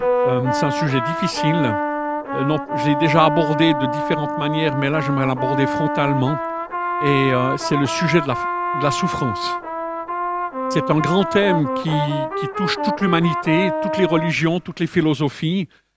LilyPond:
\new Staff \with { instrumentName = "trombone" } { \time 4/4 \tempo 4 = 134 b4 d'4 e'4 d'4~ | d'4 cis'4 d'2~ | d'2. cis'4 | d'2 e'4 f'4~ |
f'4 e'16 f'16 e'4 f'4.~ | f'4. e'4 f'4 c'8~ | c'8 f'8 e'8 d'8 c'8 d'8 dis'8 g'8 | gis'8 d'8 g'8 f'8 dis'2 | }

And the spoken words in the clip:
Euh, c'est un sujet difficile. Euh, non, je l'ai déjà abordé de différentes manières, mais là, j'aimerais l'aborder frontalement. Et euh, c'est le sujet de la, de la souffrance. C'est un grand thème qui, qui touche toute l'humanité, toutes les religions, toutes les philosophies.